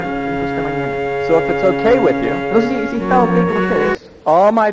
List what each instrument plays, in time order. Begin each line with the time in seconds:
0.00 cello C#3 C#4, horn G#4, trumpet F5
2.96 cello F#3, horn A#4, trumpet C#5
3.22 cello F3
3.50 cello F#3 F#4
3.73 cello G#3, horn B4